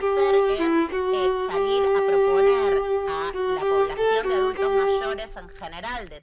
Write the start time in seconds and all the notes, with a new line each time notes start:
0.00 G4
0.58 E4
0.91 F#4
1.51 G4
3.33 F#4
3.60 G4
3.97 A4
4.24 F#4
4.56 G4